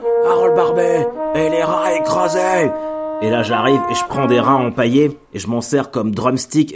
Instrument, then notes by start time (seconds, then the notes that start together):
trombone
0.00 A#3
1.14 D#4
3.49 F4
4.13 C#4